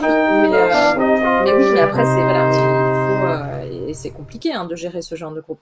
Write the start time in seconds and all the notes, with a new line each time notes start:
0.00 D#4 A#4 G5
0.26 G4
0.50 A3 C5 F5
0.71 B3 D4 D5
0.95 C4 D#4 G4 D#5
1.23 F4 C5
1.45 G3 G4 D5
1.69 B4
1.93 C3 D#4 G4 C5